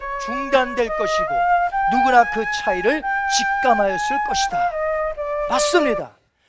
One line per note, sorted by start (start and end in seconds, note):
0.00 0.84 C#5
0.85 1.27 D#5
1.27 1.70 F5
1.71 2.14 G5
2.14 2.99 G#5
3.01 3.87 G5
3.87 4.28 G#5
4.28 4.50 G5
4.50 4.70 F5
4.70 5.13 D#5
5.16 6.00 D5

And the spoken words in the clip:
중단될 것이고 누구나 그 차이를 직감하였을 것이다. 맞습니다.